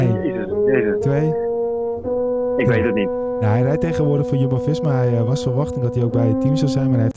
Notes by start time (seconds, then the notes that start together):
0.00 F#3
0.49 G#3
1.00 A#3
2.03 B3
6.11 C4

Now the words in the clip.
Eén. Jezus, jezus. Twee. Ik weet het niet. Nou, hij rijdt tegenwoordig voor Jumbo-Visma. Hij uh, was verwachting dat hij ook bij het team zou zijn, maar hij heeft